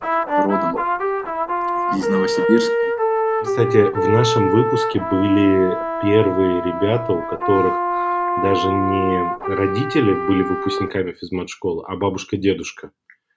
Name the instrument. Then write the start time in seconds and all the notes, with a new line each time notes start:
trombone
0.02 E4
0.27 D4
0.49 E4
0.76 F4
0.99 G4
1.25 E4
1.48 F4
2.02 A#4
2.98 A4
3.44 G4
3.94 A4
4.97 E4
7.40 F4
9.43 G4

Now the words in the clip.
родом из Новосибирска. Кстати, в нашем выпуске были первые ребята, у которых даже не родители были выпускниками физмат-школы, а бабушка-дедушка.